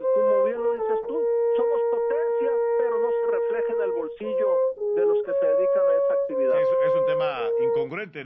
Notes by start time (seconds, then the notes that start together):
0.00 C5
0.55 A#4
0.77 A4
1.04 A#4
4.22 C5
4.77 G#4
5.24 C#5
6.29 C5
7.36 A#4